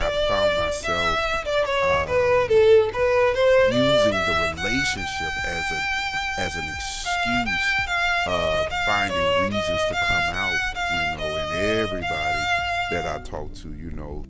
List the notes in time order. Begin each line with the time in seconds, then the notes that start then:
0.00 D5
0.82 E5
1.45 D5
1.65 C#5
2.07 B4
2.48 A4
2.93 B4
3.34 C5
3.71 D5
4.12 E5
4.57 F#5
4.96 G5
7.04 F5
7.45 G5
7.87 F5
8.28 D#5
8.70 F5
9.09 C#5
9.51 D#5
9.93 F5
10.33 F#5
10.75 F5
11.18 D#5
12.01 F5